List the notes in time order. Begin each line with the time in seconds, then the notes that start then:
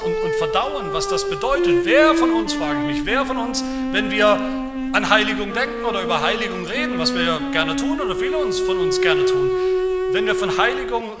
0.00 A4
0.63 G4
1.54 F4
1.85 E4
2.45 D4
3.06 C4
5.47 A#3
6.75 B3
7.37 C#4
7.98 F#4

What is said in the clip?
und, und verdauen, was das bedeutet. Wer von uns, frage ich mich, wer von uns, wenn wir an Heiligung denken oder über Heiligung reden, was wir ja gerne tun oder viele von uns gerne tun, wenn wir von Heiligung